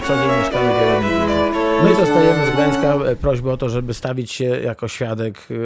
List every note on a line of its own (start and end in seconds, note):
0.00 0.51 A#3
0.00 0.52 C#4
0.00 0.50 C#5
0.00 0.28 F#5
0.28 0.51 E5
0.51 0.76 B3
0.51 1.02 F#4
0.51 1.52 B4
0.51 1.01 D5
0.76 1.01 A3
1.02 1.52 G#3
1.02 2.02 E4
1.02 1.27 E5
1.27 1.52 D5
1.52 2.02 A3
1.52 3.02 A4
1.52 2.03 C#5
2.02 3.02 D3
2.02 2.51 D4
2.02 3.03 F#5
2.51 3.01 C#4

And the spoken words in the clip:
co dzień mieszkamy w Jeleniej Górze. No i dostajemy z Gdańska e, prośbę o to, żeby stawić się jako świadek